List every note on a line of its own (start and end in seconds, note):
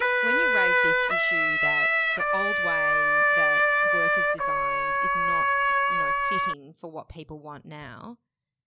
0.00 1.09 B4
1.09 2.18 E5
2.18 4.36 D5
4.38 6.54 C#5